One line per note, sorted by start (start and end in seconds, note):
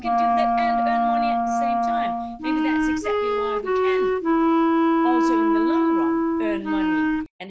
0.00 2.39 A#3
2.39 3.00 D#4
3.01 3.61 G#4
3.63 4.21 F#4
4.21 6.61 E4
6.61 7.22 D#4